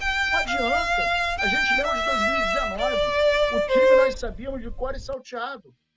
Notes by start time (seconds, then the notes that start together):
0.00 G5
0.47 F5
1.37 G5
1.83 E5
2.78 D5
3.68 C5